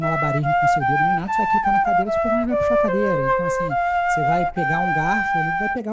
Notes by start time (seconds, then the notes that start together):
0.01 E5
0.42 F5
0.79 G5
1.27 A5
1.64 G5
1.84 F5
2.05 E5
2.50 D5
2.87 C5
3.69 F5
4.55 G5